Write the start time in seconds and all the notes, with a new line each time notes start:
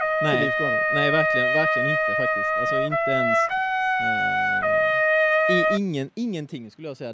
0.00 D#5
2.91 E5
3.49 F#5
4.62 D#5